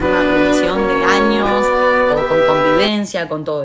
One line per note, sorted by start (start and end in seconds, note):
0.00 0.70 B3
0.00 0.70 D4
0.00 2.17 F#4
0.00 0.73 B4
0.70 1.46 A#3
0.70 1.42 C#4
0.76 1.46 C#5
1.46 2.88 B3
1.46 2.17 B3
1.46 2.16 D5
2.16 2.88 G4
2.16 2.88 B4
2.16 2.88 E5